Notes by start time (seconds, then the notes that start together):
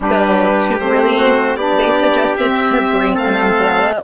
0.00 G3 D4 G4 B4
0.79 A3 C4 C5
1.17 F#4
1.56 B3 D4 G4 D5
2.36 C4 E5
3.14 A3 A4 F5